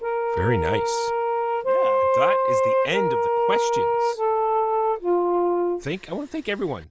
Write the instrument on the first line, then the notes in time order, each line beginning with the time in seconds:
saxophone
0.00 A#4
1.64 C5
2.90 A#4
4.15 A4
4.99 F4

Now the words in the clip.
Very nice. Yeah. That is the end of the questions. Thank I want to thank everyone.